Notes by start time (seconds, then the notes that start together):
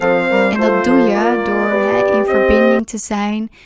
0.00 F3 C4 A4 F5
0.29 G3 A#4
0.54 A3 F4 C5
0.85 F3 A4
1.12 A#3 A#4 D5
1.68 B3 G4 D5
2.26 C4 C5 D#5